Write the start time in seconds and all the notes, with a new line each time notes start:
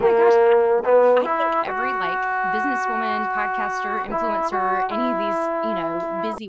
0.00 A#3
0.84 B3
1.25 E4
1.67 F#4
4.10 E4
4.52 F#4
4.90 E4